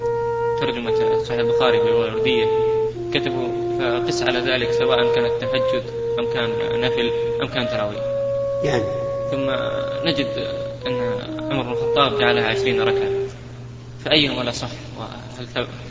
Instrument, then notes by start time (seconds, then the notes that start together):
horn
0.00 A#4
0.84 A4
1.26 A#4
2.09 A4
2.95 F4
4.59 A#4
5.41 C5
5.84 A#4
7.50 D#5
7.92 C#5
10.81 B4
11.24 D#4
11.68 A#4
12.07 G#4
12.48 G4